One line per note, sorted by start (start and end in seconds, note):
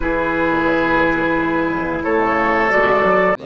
0.00 2.03 E3
0.00 2.69 E4
0.00 2.03 G#4
0.00 1.99 B4
2.03 2.71 A3
2.03 3.35 A4
2.03 2.71 C#5
2.69 3.04 G#3
2.69 3.35 F#4
2.69 3.35 D5
3.04 3.35 F#3